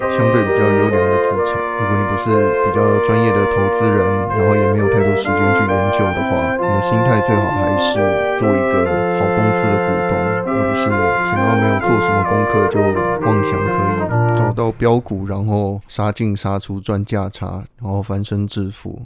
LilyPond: <<
  \new Staff \with { instrumentName = "trumpet" } { \time 4/4 \tempo 4 = 132 dis''2. d''4~ | d''4 c''4 d''2~ | d''4. c''4 d''8 e''8 f''8~ | f''8 g''2 a''4.~ |
a''4. g''4 e''4 f''8~ | f''2. e''4 | f''4 g''4 f''4 d''4 | dis''8 d''8 c''2 ais'4 | }
  \new Staff \with { instrumentName = "horn" } { \time 4/4 c''4 ais'4 c''4 ais'4~ | ais'4 c''4 ais'2~ | ais'4. c''4 ais'4 a'8~ | a'8 d''4 c''2~ c''8~ |
c''8 d''2 c''4.~ | c''1~ | c''4 ais'4 a'4 ais'4~ | ais'2~ ais'8 a'8 f'4 | }
  \new Staff \with { instrumentName = "trombone" } { \time 4/4 g'2 f'2~ | f'1~ | f'2~ f'8 ais4 f'8~ | f'4. e'4 f'4.~ |
f'4. g'2 a'8~ | a'2. g'4 | f'4. e'8 f'2 | dis'8 f'8 g'4 f'8. dis'16 d'4 | }
  \new Staff \with { instrumentName = "tuba" } { \time 4/4 c'4 g4 a4 ais4~ | ais4 a4 ais2~ | ais4. a4 g4 d'8 | c'8 ais4 c'4 f4 f'8 |
e'8 d'8 c'8 ais4 c'4 f8~ | f2. c'4 | a8 f8 c'4 f4 ais8 a8 | g8 f8 dis4 f4 ais,4 | }
>>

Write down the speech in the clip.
相对比较优良的资产，如果你不是比较专业的投资人，然后也没有太多时间去研究的话，你的心态最好还是做一个好公司的股东，而不是想要没有做什么功课就妄想可以找到标股，然后杀进杀出赚价差，然后翻身致富。